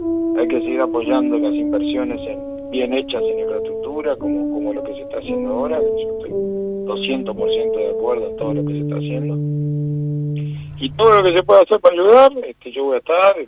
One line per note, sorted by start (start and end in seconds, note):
0.00 1.03 E4
1.03 2.08 D4
2.10 3.14 C#4
3.14 4.19 A3
4.21 4.70 D4
4.70 5.23 C#4
5.27 5.74 B3
5.74 6.26 A3
6.29 7.34 G3
7.36 8.40 A3
8.40 10.51 D3